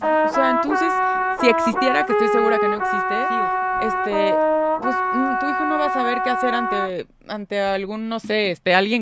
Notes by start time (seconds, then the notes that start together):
0.02 D#4
0.33 E4
0.70 F#4
1.39 E4
1.75 F#4
2.08 G#4
2.79 F#4
4.11 D#4
4.83 F#4